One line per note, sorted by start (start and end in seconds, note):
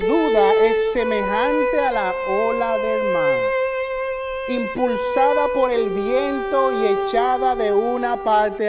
0.00 0.95 A4
0.97 1.90 B4
1.90 4.76 C5
4.77 5.72 B4
5.74 8.59 G4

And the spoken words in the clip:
duda es semejante a la ola del mar, impulsada por el viento y echada de una parte